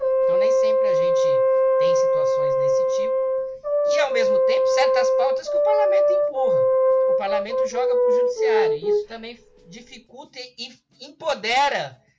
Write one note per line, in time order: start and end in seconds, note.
0.00 3.61 C5
3.63 4.08 D5
4.08 5.43 C5
5.45 6.34 D5
6.34 7.24 C5
7.24 7.47 D5
7.48 7.71 C5
7.71 8.36 B4
8.36 8.81 A4
8.82 9.05 G#4